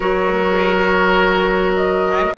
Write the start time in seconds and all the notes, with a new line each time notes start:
0.00 F#3 F#4 A#4 C#5
1.75 D#5